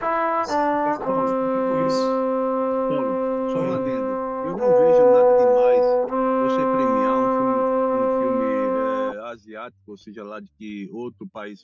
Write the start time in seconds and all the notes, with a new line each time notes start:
0.01 E4
0.48 D4
1.04 C4
4.57 B3
6.08 C4